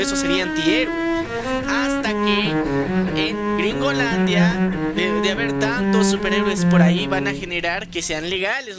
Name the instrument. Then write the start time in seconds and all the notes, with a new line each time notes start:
cello
0.00 C#4
0.42 D#4
0.84 E4
1.25 A#3
1.43 C4
1.63 C#4
2.04 G#3
2.45 D#3
2.65 C#3
2.87 F#3
3.09 D#3
3.29 G#3
3.72 C#3
4.10 F#3
4.30 F3
4.52 F#3
4.74 D#3
4.94 G#3
5.36 C#3
5.75 G3
6.17 G#3
6.57 F3
6.98 C#3